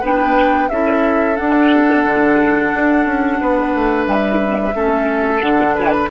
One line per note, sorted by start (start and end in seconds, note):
0.00 0.69 B3
0.00 0.70 D4
0.00 0.67 B4
0.00 0.69 G5
0.69 1.38 C#4
0.69 1.35 E4
0.69 3.40 A4
0.69 1.36 E5
1.35 4.72 D4
1.35 2.05 D4
1.35 4.05 F#5
2.05 2.72 D3
2.73 3.05 D4
3.05 3.39 C#4
3.40 3.74 B3
3.40 4.74 B4
3.74 4.06 A3
4.06 4.74 G3
4.06 5.40 E5
4.73 5.42 A3
4.73 5.40 C#4
4.73 5.74 A4
5.40 6.09 D3
5.40 6.08 D4
5.40 5.74 F#5
5.74 6.08 B4
5.74 5.91 G#5
5.91 6.08 B5